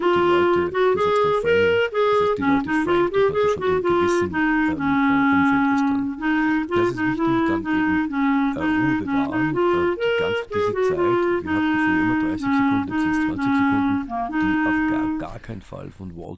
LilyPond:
\new Staff \with { instrumentName = "clarinet" } { \time 4/4 \tempo 4 = 126 f'4. fis'8 gis'4 ais'4 | gis'4 cis'8 dis'8 f'8 g'8 gis'8 fis'8 | f'4 dis'4 cis'2~ | cis'4 dis'4 f'8 dis'8 e'4 |
dis'4 cis'4 dis'4 cis'8 dis'8 | f'4 ais'4 gis'8 fis'8 f'4 | dis'2 cis'4 dis'4 | cis'4. ais8 dis'2 | }